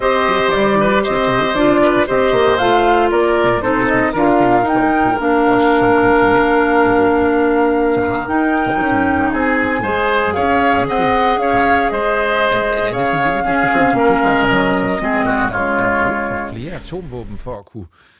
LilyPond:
<<
  \new Staff \with { instrumentName = "flute" } { \time 4/4 \tempo 4 = 116 dis''4 d''4 dis''4 d''4 | dis''4 f''4 d''4 c''8 dis''8 | f''4 g''4 f''2~ | f''1 |
g''2 gis''2 | f''4 fis''4 f''4 dis''4~ | dis''4 f''2. | dis''2 cis''2 | }
  \new Staff \with { instrumentName = "oboe" } { \time 4/4 c''4. b'8 c''4. b'8 | c''2 ais'4 a'4 | ais'1~ | ais'1~ |
ais'2 gis'4 c''4 | cis''4 dis''4 cis''4 c''4~ | c''4 cis''4 gis'4 ais'4~ | ais'4 gis'8 fis'8 f'2 | }
  \new Staff \with { instrumentName = "clarinet" } { \time 4/4 g'2. f'4 | g'4 f'2 dis'4 | f'4 dis'4 d'2~ | d'1 |
dis'2. gis'4~ | gis'1~ | gis'2 cis'2~ | cis'4 c'4 gis2 | }
  \new Staff \with { instrumentName = "bassoon" } { \time 4/4 c'4 g4 c'4 d'4 | c'8 ais8 a4 ais4 c'4 | d'4 dis'4 ais2~ | ais1 |
dis'4 cis'4 c'4 gis4 | cis'4 c'4 cis'4 gis4~ | gis4 cis4 cis'8 c'8 ais8 gis8 | fis4 gis4 cis2 | }
>>